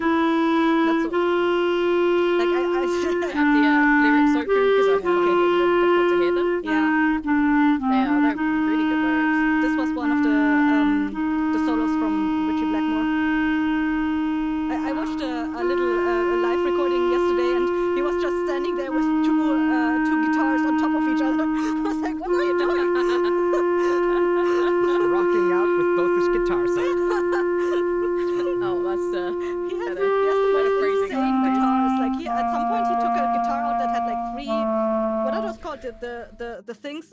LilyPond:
\new Staff \with { instrumentName = "clarinet" } { \time 4/4 \tempo 4 = 54 e'4 f'2 d'4 | g'8 f'4. dis'8 d'8 c'16 d'16 dis'8~ | dis'4 d'4 dis'2~ | dis'2 f'2~ |
f'4 dis'2. | f'1~ | f'2. g'4 | c'4 ais2 a4 | }